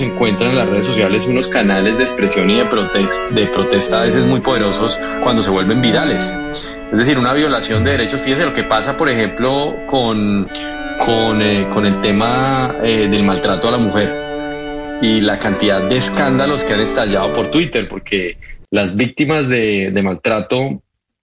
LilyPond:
<<
  \new Staff \with { instrumentName = "violin" } { \time 4/4 \tempo 4 = 109 cis''2. dis''4 | e''4 fis''8 e''8 dis''2 | e''2 fis''2 | e''1~ |
e''2. fis''4~ | fis''4 e''2 fis''4~ | fis''1 | d''4 e''2 d''4 | }
  \new Staff \with { instrumentName = "violin" } { \time 4/4 ais'2. b'4~ | b'4 cis''4 b'4 a'4 | b'4 a'2.~ | a'1~ |
a'1 | b'2 a'2~ | a'1 | fis'4 b'4 a'8 g'8 fis'4 | }
  \new Staff \with { instrumentName = "viola" } { \time 4/4 fis'1 | gis'4 fis'2. | e'8 d'8 cis'4 d'2 | cis'1~ |
cis'2. d'4~ | d'2 cis'4 d'4~ | d'1~ | d'2 cis'4 a4 | }
  \new Staff \with { instrumentName = "cello" } { \time 4/4 fis2. b4 | ais8 gis8 ais4 b4 fis4 | gis4 a4 d8 e8 fis8 d8 | a1~ |
a2. d'8 cis'8 | b8 a8 g4 a4 d4~ | d2. d'4 | b8 a8 g4 a4 d4 | }
>>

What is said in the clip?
encuentran en las redes sociales unos canales de expresión y de, protesta, de protesta a veces muy poderosos cuando se vuelven virales. Es decir, una violación de derechos. Fíjese lo que pasa, por ejemplo, con, con, eh, el tema eh, del maltrato a la mujer y la cantidad de escándalos que han estallado por Twitter, porque las víctimas de, maltrato,